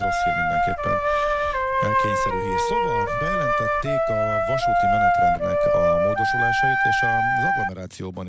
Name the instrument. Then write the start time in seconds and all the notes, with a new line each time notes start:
flute
0.00 F5
0.77 D5
1.53 C5
2.30 A#4
3.06 D5
3.84 E5
4.60 F5
5.38 D5
6.15 G5